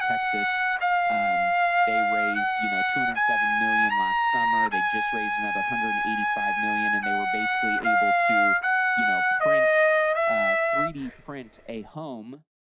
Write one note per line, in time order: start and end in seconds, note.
0.00 0.78 F#5
0.80 2.34 F5
2.34 3.12 F#5
3.15 3.90 G#5
3.90 4.68 A#5
4.71 7.02 G#5
7.02 7.80 F#5
7.83 8.61 F5
8.62 9.40 F#5
9.40 10.14 D#5
10.14 10.92 E5